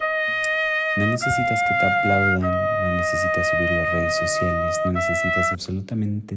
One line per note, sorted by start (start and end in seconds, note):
0.00 1.19 D#5
1.21 2.41 F5
2.42 4.94 D#5
4.94 5.54 E5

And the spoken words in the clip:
no necesitas que te aplaudan, no necesitas subirlo a redes sociales, no necesitas absolutamente